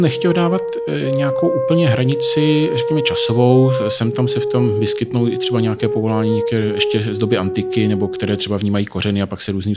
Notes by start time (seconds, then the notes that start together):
0.00 A#4
1.00 C5
2.00 A#4
3.48 C5
4.01 G#4
5.04 F#4
5.77 G#4
6.06 A#4
6.55 G#4
7.03 F#4